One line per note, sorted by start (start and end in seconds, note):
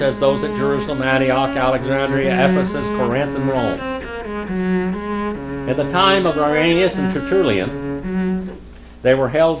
0.00 0.88 G#3
0.88 1.77 C#4
1.78 2.22 C#3
2.22 2.67 F#3
2.67 3.12 G#3
3.13 3.56 C#3
3.56 3.78 C#4
3.78 4.00 C4
4.04 4.24 A#3
4.24 4.47 G#3
4.48 4.93 F#3
4.93 5.34 G#3
5.34 6.24 C#3
6.28 6.47 C#4
6.47 6.69 B3
6.72 6.93 A#3
6.93 7.15 F#3
7.15 7.60 C#4
7.60 8.03 C#3
8.03 8.47 F#3